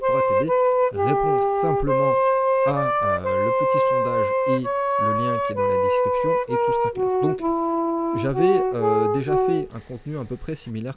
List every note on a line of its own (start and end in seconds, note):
0.00 0.45 C5
0.45 0.91 B4
0.92 1.84 G4
1.86 2.73 C5
2.73 3.19 D5
3.23 4.61 C5
4.62 5.53 C#5
5.53 6.46 B4
6.47 6.93 A#4
6.93 7.36 F#4
7.36 8.29 E4
8.29 8.75 F#4
8.76 9.22 G#4
9.22 9.69 F#4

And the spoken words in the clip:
pourra t'aider. Réponds simplement à euh, le petit sondage et le lien qui est dans la description et tout sera clair. Donc, j'avais déjà fait un contenu à peu près similaire